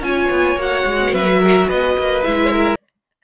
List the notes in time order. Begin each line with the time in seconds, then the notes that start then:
0.00 C#4 F4 G#5
0.07 C#5
0.30 B3
0.56 A#3 F#4 F#5
0.85 G#3
1.12 F#3 B4 E5
1.39 A#4
1.67 B3 B4 D#5
1.98 A#3
2.23 G#3 E4 E5
2.51 A#4